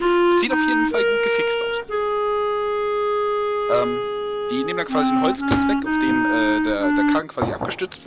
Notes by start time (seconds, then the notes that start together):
0.00 F4
0.46 D#4
0.90 A#4
1.88 G#4
4.88 C4
5.37 C#4
5.82 D#4
6.78 D4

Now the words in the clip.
es sieht auf jeden Fall gut gefixt aus. Ähm, die nehmen dann quasi einen Holzklotz weg, auf dem äh, der, der Karren quasi abgestützt